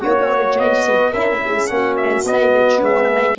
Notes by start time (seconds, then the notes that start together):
0.00 A#3 F#4 C#5
0.59 B3 D#5
0.86 B4
1.10 C#4 E4 A#4 E5
1.44 G#4
1.67 A#3 C#4 F#5
1.73 F#4
1.96 E5
2.24 B3 D#5
2.81 G#3 G#4 E5